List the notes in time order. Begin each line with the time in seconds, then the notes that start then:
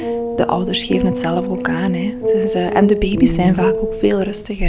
0.00 A#3
0.88 B3
2.21 A3
2.66 G#3
3.13 E3
3.57 A3
4.02 G#3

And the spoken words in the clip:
De ouders geven het zelf ook aan. Hè. Eh, en de baby's zijn vaak ook veel rustiger.